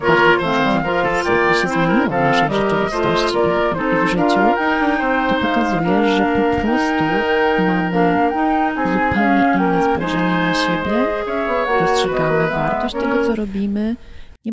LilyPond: <<
  \new Staff \with { instrumentName = "flute" } { \time 4/4 \tempo 4 = 144 cis''4 f''2 g''4~ | g''4 f''4 dis''2 | d''4 c''4 f''4 g''4~ | g''4 f''2. |
g''2. f''4 | g''4 gis''4 f''4 g''4 | gis''2 dis''4 e''4 | fis''4 dis''4 e''4 cis''4 | }
  \new Staff \with { instrumentName = "oboe" } { \time 4/4 ais'4 c''4 ais'8 a'8 d''4 | c''8 ais'8 a'4 ais'4 c''4 | ais'4 a'4 ais'2 | c''2 ais'2~ |
ais'1~ | ais'4 gis'2 ais'4 | c''2. cis''4~ | cis''4 b'2 ais'4 | }
  \new Staff \with { instrumentName = "clarinet" } { \time 4/4 f'4 c'4 f'2 | e'4 c'4 g'4 f'4~ | f'4 dis'4 f'4 dis'4~ | dis'2 d'2 |
dis'2. d'4 | dis'2 cis'2 | dis'2 gis'2 | fis'2 b4 cis'4 | }
  \new Staff \with { instrumentName = "bassoon" } { \time 4/4 ais4 a8 g8 f4 ais4 | c'4 f4 g4 a4 | ais4 c'4 d'4 dis'8 d'8 | c'4 gis4 ais2 |
dis'4 dis2 ais4 | dis'4 c'4 cis'4 ais4 | gis2. cis'8 b8 | ais4 b8 ais8 gis4 ais4 | }
>>